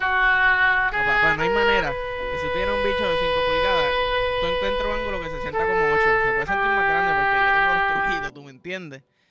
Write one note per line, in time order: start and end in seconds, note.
0.00 0.91 F#4
0.91 1.38 G#4
1.38 1.84 A#4
1.85 5.52 B4
5.52 6.44 A4
6.46 8.30 G4